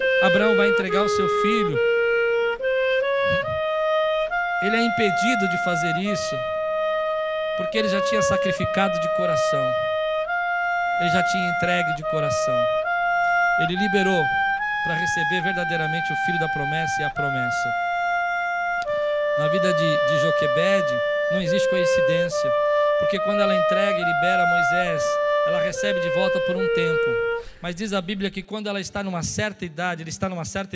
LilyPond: \new Staff \with { instrumentName = "clarinet" } { \time 4/4 \tempo 4 = 70 c''8 ais'8 gis'4 ais'4 c''8 cis''8 | dis''4 f''2 dis''4~ | dis''4 cis''4 dis''2 | f''2 dis''4 f''4 |
g''4 gis''4 g''2 | f''2 d''2~ | d''4 c''4 d''4 dis''4 | f''4 d''4 c''4 ais'4 | }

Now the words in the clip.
Abraão vai entregar o seu filho, ele é impedido de fazer isso, porque ele já tinha sacrificado de coração, ele já tinha entregue de coração, ele liberou para receber verdadeiramente o filho da promessa e a promessa. na vida de, de Joquebede, não existe coincidência, porque quando ela entrega e libera Moisés, ela recebe de volta por um tempo. Mas diz a Bíblia que quando ela está numa certa idade, ele está numa certa